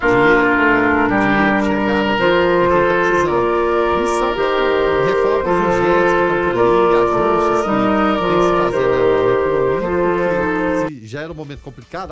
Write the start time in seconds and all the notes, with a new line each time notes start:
0.00 A#3 D4 F4 A#4
0.56 A3
1.09 G3 G4
1.62 A#4
2.18 F3 F4 C5
2.69 A4
3.26 A#3 A#4 D5
4.34 D#3 G4 C5
5.44 F3 F4 A4
6.53 A#3 A#4 D5
7.10 A3
7.62 G3 D#4 D#5
8.15 F3 F4 D5
8.71 D#3 G4 C5
9.80 F3 F4 A4
10.35 D#4